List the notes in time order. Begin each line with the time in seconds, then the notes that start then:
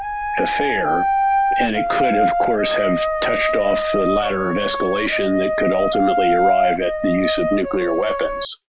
0.00 G#5
0.84 G5
1.73 F5
2.57 D#5
4.23 C#5
5.08 D#5
5.92 F5
6.77 D#5
7.62 C#5